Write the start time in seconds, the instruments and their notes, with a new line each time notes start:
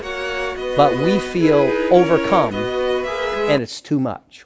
0.00 cello A#3, viola F#4, violin C#5 F#5
0.56 cello B3, violin B4 D#5
1.38 cello E4, viola E4, violin G#4 B4
1.66 cello D#4
1.93 cello C#4, violin A#4 C#5
2.50 cello B3, viola F#4, violin B4 D#5
3.03 cello A#3, viola G#4, violin E5
3.34 cello G#3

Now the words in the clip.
but we feel overcome and it's too much.